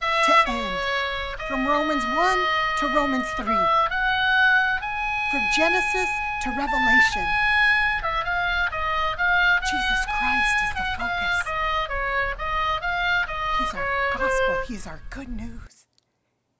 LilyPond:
\new Staff \with { instrumentName = "oboe" } { \time 4/4 \tempo 4 = 131 e''4 cis''2 dis''4~ | dis''2.~ dis''8 e''8~ | e''8 fis''2 gis''4.~ | gis''2~ gis''8 a''4 gis''8~ |
gis''4. e''8 f''4 dis''4 | f''4 fis''4 gis''4. fis''8 | f''4 dis''4 cis''4 dis''4 | f''4 dis''4 cis''4 c''4 | }